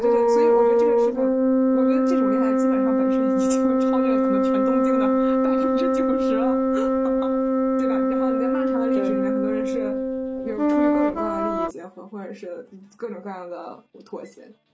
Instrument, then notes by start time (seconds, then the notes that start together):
bassoon
0.00 A#3
1.14 C4
10.56 D4
11.14 E4